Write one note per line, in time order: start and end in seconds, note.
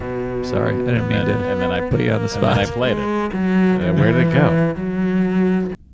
0.00 0.94 B2
0.98 1.92 B3
1.92 2.82 A#3
2.82 3.30 G#3
3.33 3.81 F#3
3.84 4.75 E3
4.75 5.70 F#3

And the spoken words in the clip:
Sorry, I didn't and mean then, to and then I put you on the spot. And then I played it. Uh, where did it go?